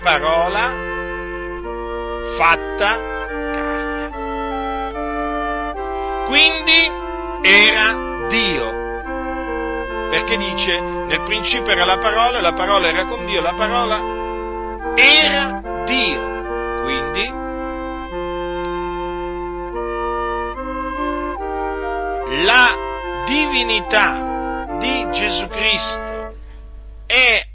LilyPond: <<
  \new Staff \with { instrumentName = "flute" } { \time 4/4 \tempo 4 = 73 c''2 d''4 g''4~ | g''4 a''8 g''8 f''4 g''4 | a''2 g''2 | a''2 g''2 |
a''2 g''4 f''8 g''8~ | g''2 a''2 | ais''4 c'''4 g''8 f''8 ais''4 | a''4 g''4 f''4 e''4 | }
  \new Staff \with { instrumentName = "oboe" } { \time 4/4 a'2 ais'4. c''8 | d''4 e''4 d''4 c''4~ | c''4 d''2 c''4~ | c''4. d''16 e''16 d''4 c''4~ |
c''2 g'4 c''4 | d''4 c''2. | d''4 c''4 ais'4 c''4~ | c''4. ais'8 a'8 b'8 cis''4 | }
  \new Staff \with { instrumentName = "clarinet" } { \time 4/4 f'2. g'8 a'8 | ais'4 a'2 g'4 | f'2. e'4 | f'2. e'4 |
f'2 e'4 f'4~ | f'4 e'4 f'2~ | f'4 dis'8 f'8 g'2 | f'4 e'4 f'4 a'4 | }
  \new Staff \with { instrumentName = "bassoon" } { \time 4/4 f2 ais4 dis'4 | d'4 cis'4 d'4 e'4 | f'8 e'8 d'8 c'8 ais4 c'8 ais8 | a8 g8 f4 ais4 c'4 |
f8 g8 a4 ais8 g8 a4 | ais4 c'4 f2 | ais4 c'8 d'8 dis'4 e'4 | f'4 c'4 d'4 a4 | }
>>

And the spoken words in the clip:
parola fatta carne. Quindi era Dio. Perché dice, nel principio era la parola, la parola era con Dio, la parola era Dio. Quindi la divinità di Gesù Cristo è